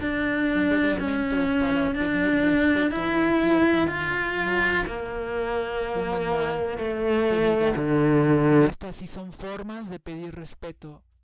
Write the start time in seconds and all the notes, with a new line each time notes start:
0.00 D4
0.99 C#4
1.95 D4
2.91 E4
3.88 F4
4.86 A#3
6.77 A3
7.75 D3